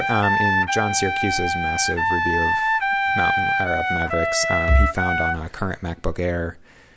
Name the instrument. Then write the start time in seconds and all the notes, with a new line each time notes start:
trumpet
0.00 G5
0.22 A5
0.67 G5
1.96 A5
2.80 G5
3.66 F#5
4.09 E5
4.96 F#5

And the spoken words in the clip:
um, in John Siracusa's massive review of Mountain or of Mavericks. Um, he found on a current MacBook Air